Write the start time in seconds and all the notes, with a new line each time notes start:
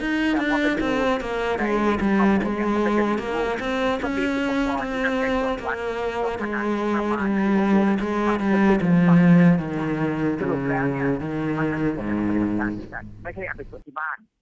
0.00 D#4
0.37 D4
0.80 C4
1.20 A#3
1.59 G#3
2.00 G3
2.43 G#3
3.18 A#3
3.59 C4
4.01 C#4
4.78 C4
5.59 A#3
6.39 G#3
7.18 G3
7.99 G#3
8.39 G3
8.81 F3
9.58 D#3
10.40 C#3
11.20 D#3
11.98 G#2